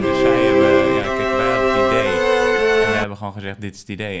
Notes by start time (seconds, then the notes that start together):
0.00 C3 E4 G4 C5
1.03 C4 G4 C5 E5
2.04 B3 A4 F#5
2.57 A3